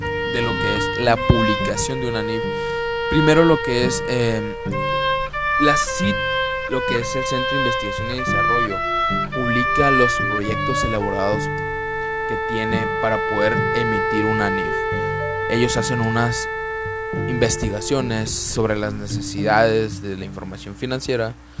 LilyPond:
\new Staff \with { instrumentName = "oboe" } { \time 4/4 \tempo 4 = 105 ais'2 c''4 ais'4~ | ais'1~ | ais'16 c''4 d''4 c''4. b'16~ | b'16 c''2 d''4 e''8.~ |
e''16 d''2 cis''4 a'8.~ | a'1~ | a'1~ | a'1 | }